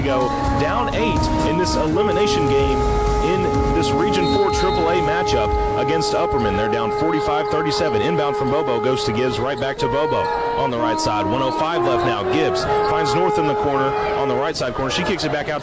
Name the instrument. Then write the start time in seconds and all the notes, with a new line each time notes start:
saxophone
0.00 C#4
0.94 D#4
1.90 G#4
9.77 A#4
10.74 D#4
11.69 F4
12.18 F#4
12.64 G#4